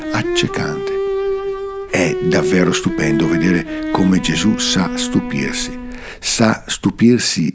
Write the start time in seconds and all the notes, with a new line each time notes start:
0.00 D#4
0.22 F4
0.46 G4
1.89 F#4
2.87 E4
3.65 D#4
4.14 B3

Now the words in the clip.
accecante. È davvero stupendo vedere come Gesù sa stupirsi, sa stupirsi